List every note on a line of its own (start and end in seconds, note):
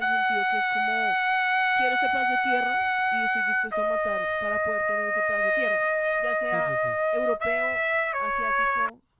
0.00 3.70 F#5
3.71 7.40 D#5
7.40 8.13 E5
8.13 8.87 C#5